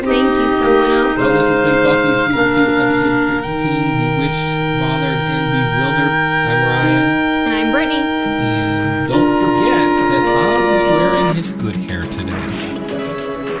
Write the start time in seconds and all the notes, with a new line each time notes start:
0.00 C4 D#4 G4 D#5
0.63 A#3
1.15 G#3 C5 F5
2.31 A#3 D4 A#4
3.42 D#3 D#4 G5
6.79 D#4
9.10 D4 F4 A#5
10.21 A#3 D5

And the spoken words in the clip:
Thank you, someone else. Well, this has been Buffy Season 2, Episode 16 Bewitched, Bothered, and Bewildered. I'm Ryan. And I'm Brittany. And don't forget that Oz is wearing his good hair today.